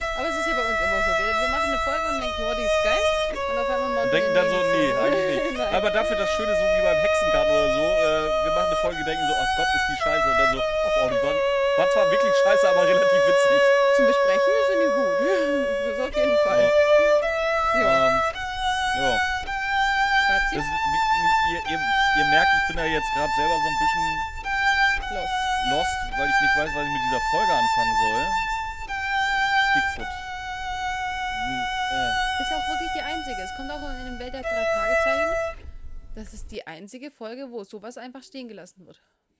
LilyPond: \new Staff \with { instrumentName = "violin" } { \time 4/4 \tempo 4 = 54 e''2 dis''4 cis''4~ | cis''4 dis''2. | fis''4 e''8 dis''8 cis''2~ | cis''2~ cis''8 d''4 e''8~ |
e''8 fis''4 g''4 a''4 g''8~ | g''8 a''4. g''8 fis''4 g''8 | a''2 g''4 fis''4~ | fis''2. e''4 | }